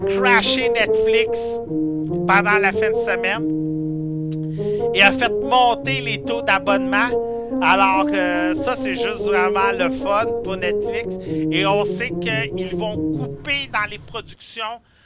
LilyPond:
\new Staff \with { instrumentName = "tuba" } { \time 4/4 \tempo 4 = 144 g4 c'8 ais8 a4 ais4 | dis4 f4 g8 a8 ais4 | dis2. gis8 ais8 | c'8 gis8 cis'4 cis4 cis'4 |
c'4 ais4 c'4 d'4 | dis'8 cis'8 c'8 ais8 gis4 ais8 c'8 | cis'8 ais8 fis8 gis8 ais8 fis8 dis4 | gis8 fis8 f8 cis8 fis8 f8 dis8 cis8 | }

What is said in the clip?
crasher Netflix pendant la fin de semaine et a fait monter les taux d'abonnement. Alors, euh, ça, c'est juste vraiment le fun pour Netflix. Et on sait qu'ils vont couper dans les productions.